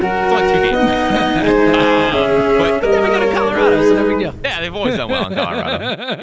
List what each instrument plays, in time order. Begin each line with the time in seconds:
0.00 tuba F#3, cello F#4, violin A#4, flute F#5
0.69 tuba B3, cello D#4, violin D#5
1.40 tuba G#3, violin C5, flute G#5
2.11 tuba C#4, cello C#4, violin G#4, flute E5
2.81 tuba G3, cello A#3, violin A#4, flute D#5
3.18 flute C#5
3.51 tuba G#3, cello D#4, violin G#4, flute B4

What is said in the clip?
it's only two games. Thank God. um, but But then we go to Colorado, so no big deal. yeah, they've always done well in Colorado.